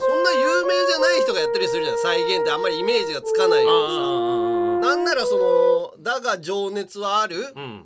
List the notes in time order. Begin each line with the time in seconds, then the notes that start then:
0.00 C5
0.62 C#5
0.97 C5
1.28 A#4
3.22 A4
3.86 F4
5.18 B4